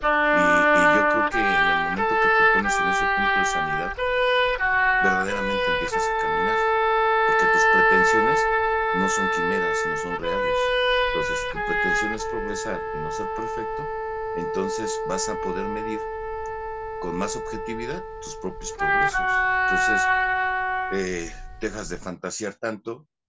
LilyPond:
\new Staff \with { instrumentName = "oboe" } { \time 4/4 \tempo 4 = 91 d'2 g'4 a'4 | g'2 b'4 fis'4 | b'4 a'2.~ | a'2.~ a'8 b'8~ |
b'4. gis'4 a'4.~ | a'1~ | a'1~ | a'8 g'8 fis'2. | }